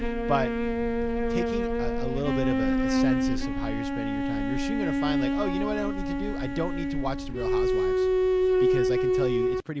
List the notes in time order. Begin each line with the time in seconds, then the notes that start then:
0.00 A#3
2.24 C4
3.40 C#4
7.34 F#4